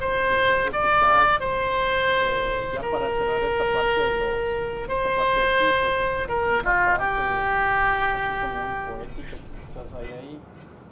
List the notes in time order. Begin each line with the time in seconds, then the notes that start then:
0.00 C5
0.72 D5
1.40 C5
2.82 A#4
4.88 C5
6.28 A#4
6.63 F4
6.98 G4